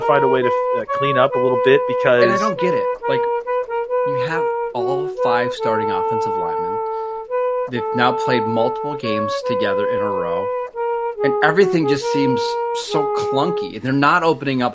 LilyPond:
\new Staff \with { instrumentName = "saxophone" } { \time 4/4 \tempo 4 = 140 ais'4 b'4 cis''4 b'4~ | b'4 cis''4 b'4 ais'4 | b'8 ais'8 b'4 ais'4 fis'4 | b'4 a'2.~ |
a'4 b'4 a'2~ | a'4 cis''4 b'2~ | b'4 ais'4 gis'4 fis'8 gis'8 | ais'2 gis'2 | }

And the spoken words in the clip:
find a way to uh, clean up a little bit because and I don't get it. Like you have all five starting offensive linemen they've now played multiple games together in a row and everything just seems so clunky and they're not opening up